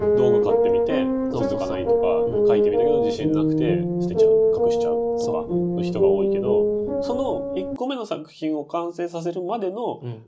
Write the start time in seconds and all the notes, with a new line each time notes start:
0.00 G#3
0.48 A#3
0.89 C4
1.38 C#4
1.85 A#3
2.31 G#3
2.72 A#3
3.20 D#3
3.66 F3
4.14 A3
4.57 A#3
5.49 F3
5.97 G3
6.43 G#3
6.87 C#4